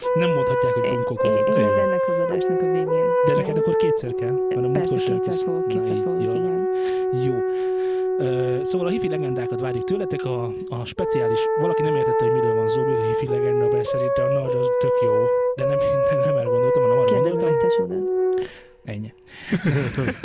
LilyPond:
\new Staff \with { instrumentName = "horn" } { \time 4/4 \tempo 4 = 104 b'2 c''2 | fis'4 b'4 a'4 fis'4~ | fis'1~ | fis'1~ |
fis'2. a'4~ | a'2. gis'4 | cis''4 b'2 cis''4~ | cis''8 b'4. ais'4 fis'4 | }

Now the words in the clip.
Nem mondhatják, hogy bunkók Én, vagyunk. én majd ennek az adásnak a végén. De neked akkor kétszer kell. Mert a Persze, kétszer tesz- fogok, Na, kétszer így, fogok, jó. igen. Jó. Ö, szóval a hifi legendákat várjuk tőletek, a, a speciális, valaki nem értette, hogy miről van szó, a hifi legenda, mert szerintem a nard az tök jó, de nem, nem, nem erre gondoltam, hanem arra Kérdezem gondoltam, meg tesódat. ennyi.